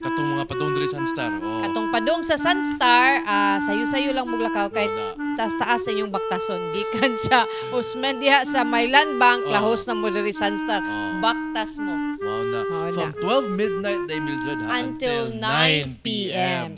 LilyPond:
\new Staff \with { instrumentName = "clarinet" } { \time 4/4 \tempo 4 = 128 e'4 fis'4 e'8 dis'8 e'4~ | e'4 d'4 e'4 d'4~ | d'4 e'4 a'4 d'8 e'8 | fis'8 g'8 a'2.~ |
a'2 d'4 g'4~ | g'4 f'4 dis'2~ | dis'4 d'4 g'2 | gis'4 g'8 f'8 dis'2 | }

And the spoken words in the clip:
Katong mga padong diri Sunstar. Oh. Katong padong sa Sunstar, ah, sayo-sayo lang muglakaw kay Mao na. taas taas sa inyong baktason gikan sa Usman diha sa Maylan Bank Oh. lahos na mo diri Sunstar. Oh. Baktas mo. Wow na. Mao From na. 12 midnight day Mildred ha until 9 p.m.